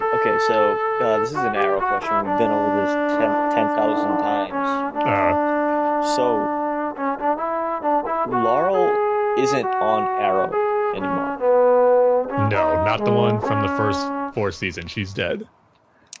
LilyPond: \new Staff \with { instrumentName = "trombone" } { \time 4/4 \tempo 4 = 134 a'2. fis'8 g'8 | fis'8 e'8 d'2.~ | d'2 cis'4 d'4~ | d'2.~ d'8 cis'8 |
d'8 e'4 d'8 e'8 fis'4 gis'8~ | gis'4. fis'2 gis'8~ | gis'8 cis'4 b2 cis'8 | dis'4 gis4 cis'2 | }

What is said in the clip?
Okay, so uh, this is an Arrow question. We've been over this 10 10,000 times. Uh, So, Laurel isn't on Arrow anymore. no, not the one from the first four seasons. She's dead.